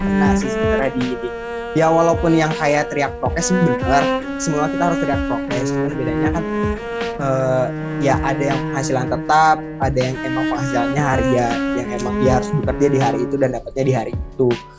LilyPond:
\new Staff \with { instrumentName = "cello" } { \time 4/4 \tempo 4 = 142 g4 a4 ais2~ | ais1 | b4 c'4 cis'2~ | cis'4 cis4 dis4 gis4 |
ais4 dis2.~ | dis1 | dis'4 cis'4 c'4 cis'4 | gis2 cis2 | }